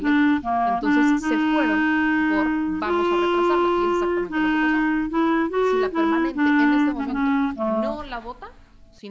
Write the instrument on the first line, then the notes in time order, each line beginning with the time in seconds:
clarinet
0.00 D4
0.41 A#3
0.81 D4
1.20 D#4
2.84 F4
4.28 D#4
5.09 E4
5.49 F#4
5.91 E4
6.34 D4
6.95 C#4
7.07 B3 C#4
7.55 A3